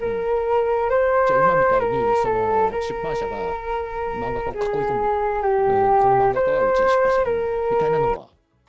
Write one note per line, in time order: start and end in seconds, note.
0.00 0.90 A#4
0.90 1.79 C5
1.79 2.24 A#4
2.24 2.70 A4
2.71 4.52 A#4
4.54 5.42 G#4
5.42 6.33 G4
6.34 7.24 C5
7.24 8.15 A#4